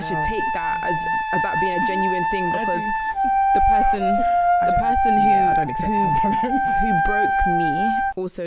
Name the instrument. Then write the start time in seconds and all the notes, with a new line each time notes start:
flute
0.00 A5
3.13 G5
3.98 F5
4.81 G5
5.64 A5
6.47 G5